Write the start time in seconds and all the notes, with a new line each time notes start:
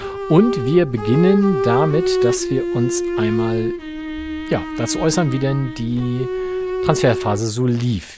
0.00 G4
0.97 G#4
1.42 G4
1.90 F#4
2.38 F4
3.78 D#4
5.98 F#4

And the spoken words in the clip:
Und wir beginnen damit, dass wir uns einmal ja, dazu äußern, wie denn die Transferphase so lief.